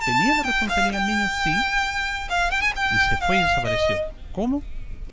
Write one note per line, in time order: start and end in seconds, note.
0.00 0.44 A5
0.44 0.66 G5
0.69 0.91 F5
0.92 2.28 G5
2.29 2.51 F5
2.51 2.61 G5
2.61 2.72 G#5
2.76 3.20 G5
3.20 3.64 F5
3.64 4.10 D#5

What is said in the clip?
tenía la responsabilidad del niño, sí. Y se fue y desapareció. ¿Cómo?